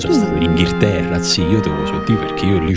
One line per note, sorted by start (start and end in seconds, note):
0.00 1.36 F3
0.00 1.35 C4
0.00 1.35 G#4
0.00 1.35 F5
1.35 2.03 G3
1.35 2.71 A#3
1.35 2.03 A#4
1.35 2.71 D#5
2.04 2.71 D#3
2.04 2.71 G4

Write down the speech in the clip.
sono tu... stato in Inghilterra, sì, io te lo so dire perché io lì